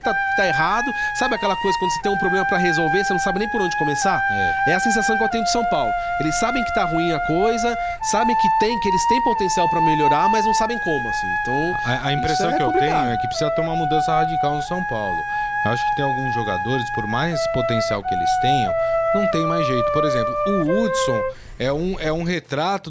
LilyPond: \new Staff \with { instrumentName = "flute" } { \time 4/4 \tempo 4 = 90 g''4 gis''4 ais''4 g''4~ | g''4 gis''4 g''2 | f''1 | a''4 ais''4 a''2 |
gis''2 fis''2 | e''8 fis''4. gis''2~ | gis''2 e''4 fis''4 | e''4 d''2 c''4 | }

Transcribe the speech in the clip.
tá, tá, errado. Sabe aquela coisa quando você tem um problema para resolver, você não sabe nem por onde começar? É. é. a sensação que eu tenho de São Paulo. Eles sabem que tá ruim a coisa, sabem que tem, que eles têm potencial para melhorar, mas não sabem como, assim. Então. A, a impressão é que complicado. eu tenho é que precisa ter uma mudança radical no São Paulo. Eu acho que tem alguns jogadores, por mais potencial que eles tenham, não tem mais jeito. Por exemplo, o Hudson é um, é um retrato